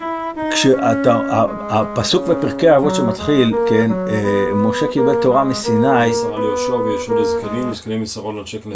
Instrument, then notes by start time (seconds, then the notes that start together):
bassoon
0.00 E4
0.35 D#4
0.71 C#4
1.46 G#3
2.09 C#3
2.82 F#3
3.17 G#3
3.50 A#3
3.88 F#3
4.22 B3
4.95 A#3
5.27 G#3
5.63 A#3
6.34 B3
7.07 A#3
7.41 G#3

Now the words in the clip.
כשאתה, הפסוק בפרקי האבות שמתחיל, כן, אה, משה קיבל תורה מסיני, מסרה ליהושע ויהושע לזקנים, וזקנים מסרון לאנשי כנסת.